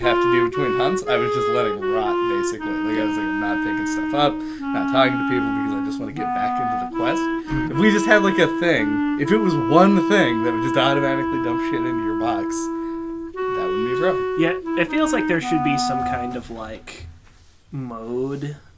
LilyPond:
\new Staff \with { instrumentName = "clarinet" } { \time 4/4 \tempo 4 = 117 f'4 fis'4 gis'4. fis'8 | f'4 dis'2.~ | dis'4 cis'2. | b4. e'4 dis'8 e'4~ |
e'4 d'4 e'2~ | e'1~ | e'2 fis'2~ | fis'8 e'8 dis'4 b2 | }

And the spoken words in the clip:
have to do between hunts, I was just letting rot basically. Like I was like I'm not picking stuff up, not talking to people because I just want to get back into the quest. Mm-hmm. If we just had like a thing, if it was one thing that would just automatically dump shit into your box, that wouldn't be a problem. Yeah, it feels like there should be some kind of like mode